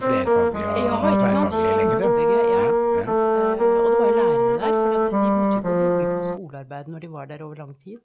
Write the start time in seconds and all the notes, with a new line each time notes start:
0.00 C4
0.25 A#3
0.53 G#3
1.00 G3
1.50 A3
2.01 A#3
3.06 A3
3.58 A#3
4.60 A3
5.11 G3
5.62 F3